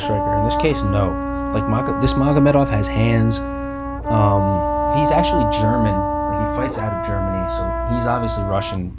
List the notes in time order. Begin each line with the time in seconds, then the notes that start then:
0.00 D4
0.70 C#4
4.03 D4
6.76 E4